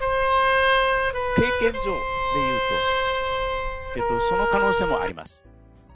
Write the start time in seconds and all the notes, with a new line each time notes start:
0.00 C5
1.13 B4
1.73 C5
3.98 A#4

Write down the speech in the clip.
経験上で言うと、えっと、その可能性もあります。